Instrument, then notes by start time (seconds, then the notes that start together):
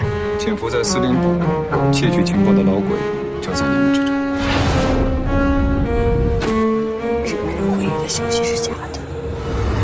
double bass
0.01 G#3
0.87 F#3
1.14 F3
1.44 D#3
1.76 C#3
2.04 F3
2.35 G3
2.88 G#3
3.51 C#4
4.69 C4
5.26 C#4
5.84 A#3
6.45 A3
7.00 A#3
7.28 G#3
7.56 G3
7.86 D#3
8.16 A#3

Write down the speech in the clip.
潜伏在司令部窃取情报的老鬼就在你们之中。日本人回忆的消息是假的。